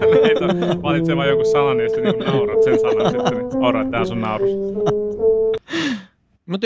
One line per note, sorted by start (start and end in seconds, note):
0.00 0.39 A3
0.39 0.80 F3
0.85 1.23 E3
1.23 2.26 A3
2.26 2.47 G#3
2.51 3.10 A3
3.10 3.51 B3
3.51 3.93 C4
3.96 4.37 F#3
4.37 4.73 G3
4.73 5.15 G#3
5.19 5.58 A3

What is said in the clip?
näitä valitsee vaan jonkun sanan ja sitten niin naurat sen sanan sitten, niin aura, tää on sun naurus. Mutta